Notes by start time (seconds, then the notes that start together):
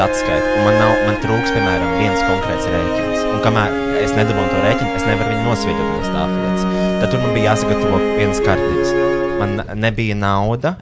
0.00 D#4 F4 C5 G#5
1.18 A#3 C#4 A#4 G5
1.81 F5
2.41 C4 D#4 D#5
3.00 G#4
3.60 C#4 F5
4.23 C4
4.79 A#3 A#4
5.42 G#3
6.00 F#3 D#5
7.20 G#3 C4 G#4
8.40 C#3 F4 C#5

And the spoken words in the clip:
atskaita, un man, nav, man trūks, piemēram, viens konkrēts rēķins. Un kamēr es nedabūju to rēķinu, es nevaru viņu nosvietot no tās tāfelītes. Tad tur man bija jāsagatavo vienas kartiņas. Man nebija nauda,